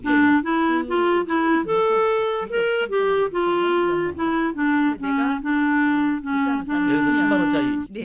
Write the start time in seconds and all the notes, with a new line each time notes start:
0.03 D4
0.43 E4
0.87 F4
1.25 E4
1.65 A4
2.49 A#4
2.89 G4
3.31 F4
4.14 E4
4.54 D4
4.99 C#4
5.41 D4
6.21 C#4
6.65 D4